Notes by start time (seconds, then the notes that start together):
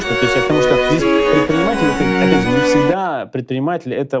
0.00 A#3 F#4 C#5 F#5
0.49 B3 B4 D#5
0.98 C#4 E4 G#4 C#5
1.22 B3 D#4
1.47 A#3 C#4 C#5 F#5
1.70 G#3 B4
1.98 F#3 A#4
2.43 B3 D4 B4